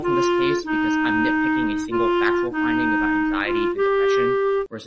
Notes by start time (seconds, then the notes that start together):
0.00 F4
0.63 D#4
1.88 F4
2.49 D#4
3.44 F4
3.75 G4